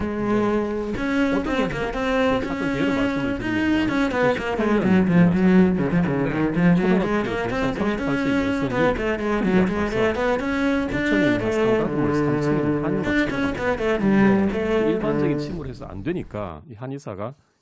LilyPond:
\new Staff \with { instrumentName = "cello" } { \time 4/4 \tempo 4 = 124 gis2 cis'4 c'8 ais8 | c'4 cis'2 dis'4 | cis'8 b8 ais8 gis8 fis8 f8 fis4 | cis16 f16 cis8 dis8 f8 fis8 gis8 ais8 c'8 |
gis8 cis'4. b8 a8 gis8 fis8 | gis8 a8 b8 cis'4 d'4 a8~ | a8 d2~ d8 d'8 cis'8 | b8 a8 g4 a4 d4 | }